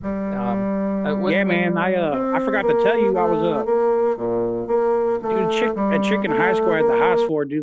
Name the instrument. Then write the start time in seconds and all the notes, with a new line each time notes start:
bassoon
0.02 G3
2.09 C4
2.61 A#3
3.13 A3
3.65 A#3
4.16 A#2
4.67 A#3
5.22 A3
5.75 G3
6.25 A3
6.77 A#3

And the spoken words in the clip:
that. Um, uh, what- yeah, man. I uh I forgot to tell you I was uh dude chick a chick in high school I had the house for dude.